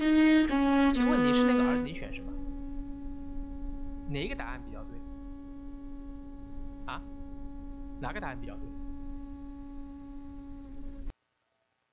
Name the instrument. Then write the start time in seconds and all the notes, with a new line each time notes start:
viola
0.00 D#4
0.50 C#4
0.95 B3
1.86 C#4